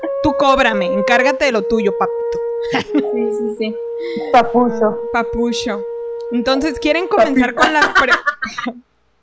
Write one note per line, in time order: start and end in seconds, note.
0.00 0.69 C#5
0.69 1.40 C5
1.43 2.85 A#4
2.85 3.56 G#4
3.56 7.84 A#4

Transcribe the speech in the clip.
Tú cóbrame. Encárgate de lo tuyo, papito. sí, sí, sí. Papucho. Papucho. Entonces, ¿quieren comenzar con la pre...